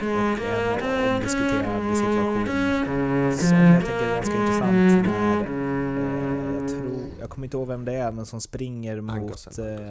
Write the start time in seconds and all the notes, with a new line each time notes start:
0.00 G#3
0.37 A#3
0.80 C4
1.24 C#4
1.63 G#3
2.46 C#4
2.86 C#3
3.41 F3
3.81 A#3
4.23 G#3
4.63 F#3
5.06 G#3
5.44 C#3